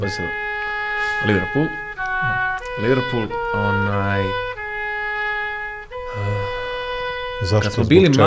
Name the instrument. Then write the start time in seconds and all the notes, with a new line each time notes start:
oboe
0.02 G#4
1.96 F#4
2.60 B4
3.29 A#4
3.91 B4
4.55 G#4
5.90 B4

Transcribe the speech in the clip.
pa sad ovo. Liverpool. Liverpool, onaj... Zašto? Kad smo bili čega?